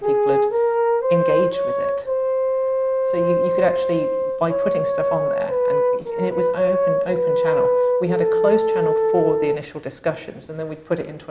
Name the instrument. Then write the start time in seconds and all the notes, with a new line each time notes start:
horn
0.01 G#4
0.50 A#4
1.01 C5
1.51 C#5
2.05 C5
4.47 C#5
5.48 B4
6.05 A#4
6.30 B4
6.54 C#5
7.06 B4
8.06 A4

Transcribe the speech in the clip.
people had engage with it. So you, you could actually, by putting stuff on there, and, and it was an open, open channel. We had a closed channel for the initial discussions, and then we'd put it into